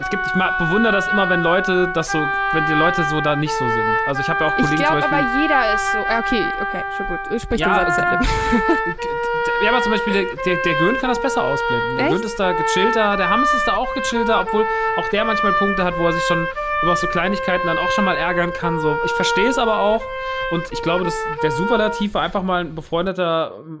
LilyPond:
\new Staff \with { instrumentName = "oboe" } { \time 4/4 \tempo 4 = 87 fis'2. g'4~ | g'4 a'4 g'2~ | g'2. f'4 | a'4 ais'2 c''4 |
ais'2 a'4 d''4 | c''8 ais'8 a'4 d''4 c''4 | d''4 c''2 ais'4~ | ais'4 c''4 ais'8 a'8 ais'4 | }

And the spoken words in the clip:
Es gibt, ich ma- bewundere das immer, wenn Leute das so, wenn die Leute so da nicht so sind. Also ich habe ja auch Ich Kollegen glaube zum aber jeder ist so. Ja, okay, okay, schon gut. Sprich Ja, den Satz ja, aber zum Beispiel der, der, Gönn kann das besser ausblenden. Der Echt? Gönn ist da gechillter, der Hammes ist da auch gechillter, obwohl auch der manchmal Punkte hat, wo er sich schon über so Kleinigkeiten dann auch schon mal ärgern kann. So, ich verstehe es aber auch und ich glaube, dass der Superlativ war einfach mal ein befreundeter